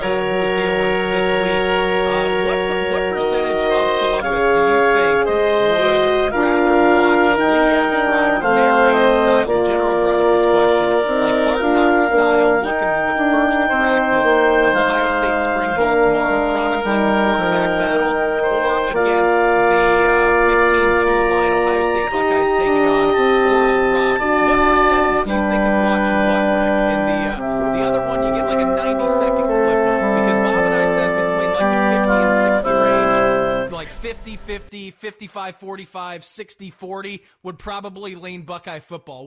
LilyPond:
<<
  \new Staff \with { instrumentName = "clarinet" } { \time 4/4 \tempo 4 = 57 cis''2. dis''4 | f''4 dis''4 f''4 g''4 | f''8 dis''8 d''2 f''4 | g''2 f''2 |
g''2 f''2 | ais''2 a''2 | g''2 e''2~ | e''4 d''2 c''4 | }
  \new Staff \with { instrumentName = "oboe" } { \time 4/4 ais'2.~ ais'8 c''8 | cis''4 c''4 ais'2 | c''4 ais'2.~ | ais'4 c''2 ais'4~ |
ais'4. c''8 d''2~ | d''4 dis''2 d''4 | b'2 g'2 | a'2 g'8 f'8 e'4 | }
  \new Staff \with { instrumentName = "horn" } { \time 4/4 fis'1 | gis'4. fis'8 f'4 dis'8 d'8 | c'4 f'4. dis'8 f'8 d'8 | dis'2. d'4 |
dis'2 f'2~ | f'4 g'2 fis'4 | d'2 c'2~ | c'2 b4 g4 | }
  \new Staff \with { instrumentName = "bassoon" } { \time 4/4 fis2. dis4 | cis4 gis4 d'4 dis'4 | a4 ais4. c'8 d'8 ais8 | dis'8 d'8 c'8 ais8 gis4 ais8 gis8 |
g8 f8 dis4 ais2~ | ais4 dis'8 d'8 c'4 d'4 | g2 c4 c'8 b8 | a8 g8 f4 g4 c4 | }
>>